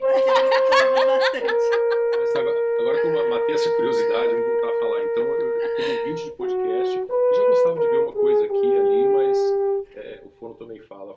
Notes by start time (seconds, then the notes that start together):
0.00 C5
1.40 A#4
6.39 F#4
7.09 B4
7.76 A#4
8.14 G#4
8.49 G4